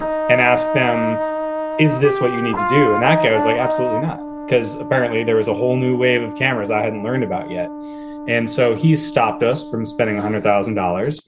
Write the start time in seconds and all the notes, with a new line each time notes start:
0.00 D#4
2.03 G4
2.55 F4
3.04 D#4
3.33 D4
3.58 D#4
4.04 D4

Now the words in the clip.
and ask them, is this what you need to do? And that guy was like, absolutely not because apparently there was a whole new wave of cameras I hadn't learned about yet. And so he stopped us from spending $100,000.